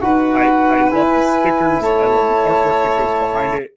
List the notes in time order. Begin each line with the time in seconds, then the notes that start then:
0.00 D#4 F#4 B4 F#5
0.90 E4 G#5
1.79 A3 C#5 A5